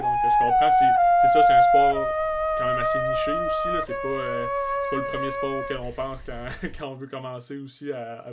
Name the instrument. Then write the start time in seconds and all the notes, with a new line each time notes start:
flute
0.00 G#5
0.48 F#5
0.97 F5
1.92 D#5
3.87 C#5